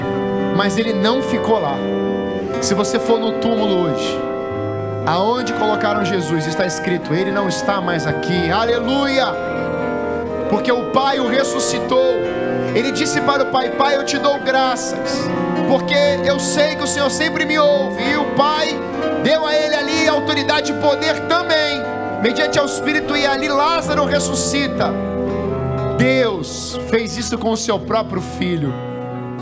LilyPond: <<
  \new Staff \with { instrumentName = "clarinet" } { \time 4/4 \tempo 4 = 73 d''2. e''4~ | e''2~ e''8 f''4 g''8~ | g''8 gis''4 g''4 f''4.~ | f''8 dis''4 d''4 c''4 f''8~ |
f''8 g''2 a''4.~ | a''2. g''4 | a''4 f''2. | e''4 d''2 e''4 | }
  \new Staff \with { instrumentName = "horn" } { \time 4/4 b'4 c''4 b'4 c''4~ | c''2~ c''8 ais'4.~ | ais'8 c''4 g'4 c''4. | ais'4 a'8 ais'4 a'8 g'8 a'8~ |
a'8 d''4 c''2~ c''8~ | c''2.~ c''8 ais'8 | a'2. g'4~ | g'4 a'4 g'2 | }
  \new Staff \with { instrumentName = "horn" } { \time 4/4 g'4 a'4 g'2~ | g'2~ g'8 f'4 dis'8~ | dis'2.~ dis'8 d'8~ | d'8 dis'4 f'2~ f'8~ |
f'4. e'4 f'4.~ | f'2.~ f'8 e'8~ | e'4 d'2. | c'2 b4 g4 | }
  \new Staff \with { instrumentName = "double bass" } { \time 4/4 g4. fis8 g4 c'4~ | c'2~ c'8 d'4 dis'8~ | dis'8 c'4 ais4 gis4 ais8~ | ais8 c'4 d'8 dis'8 f'4 d'8~ |
d'8 ais4 c'4 f4.~ | f4. g8 a8 ais8 c'4 | cis'4 d'2 b4 | c'4 f4 g4 c4 | }
>>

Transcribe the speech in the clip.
Mas ele não ficou lá. Se você for no túmulo hoje, aonde colocaram Jesus, está escrito: Ele não está mais aqui. Aleluia! porque o Pai o ressuscitou. Ele disse para o Pai: Pai, eu te dou graças, porque eu sei que o Senhor sempre me ouve. E o Pai deu a ele ali autoridade e poder também, mediante ao Espírito, e ali Lázaro ressuscita. Deus fez isso com o seu próprio filho.